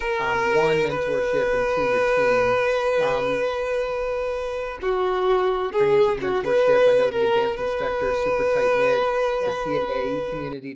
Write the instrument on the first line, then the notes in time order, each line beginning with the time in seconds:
violin
0.00 A#4
0.89 B4
4.82 F#4
5.72 G#4
6.21 F#4
6.44 B4
7.11 A#4
7.56 B4